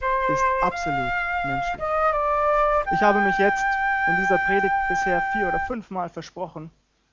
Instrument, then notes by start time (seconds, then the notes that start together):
flute
0.01 C5
0.70 F5
1.78 D#5
2.12 D5
2.85 G5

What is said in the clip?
ist absolut menschlich. Ich habe mich jetzt in dieser Predigt bisher vier oder fünfmal versprochen.